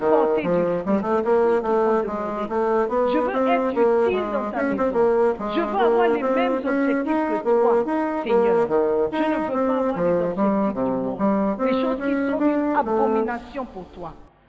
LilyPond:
\new Staff \with { instrumentName = "bassoon" } { \time 4/4 \tempo 4 = 145 dis4 f4 g8 a8 ais4 | a4 gis4 a4 b4 | c'4 ais4 gis4 cis'8 c'8 | ais4 gis4 ais4 c'4 |
cis'4 dis'4 ais4 dis'4 | ais4 dis4 dis'4 c'4 | f4 g4 c4 g4 | c'4 cis'4 d'4 a4 | }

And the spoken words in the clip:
porter du fruit, des fruits qui vont demeurer. Je veux être utile dans ta maison. Je veux avoir les mêmes objectifs que toi, Seigneur. Je ne veux pas avoir des objectifs du monde, des choses qui sont une abomination pour toi.